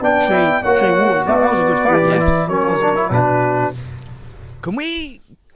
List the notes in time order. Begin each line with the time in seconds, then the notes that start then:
0.00 B3 D4 D5 G5
0.30 E4
0.62 A#3 F#4 C#5 F#5
1.25 B3 B4 D5
1.87 E3 G4
2.19 E4
2.47 F#3 C#4 A#4 C#5
2.81 D4
2.95 E4
3.10 B2 D4 F#4 B4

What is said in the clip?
Trey Trey Waters. That, that was a good fight, man. yes. That was a good fight. Can we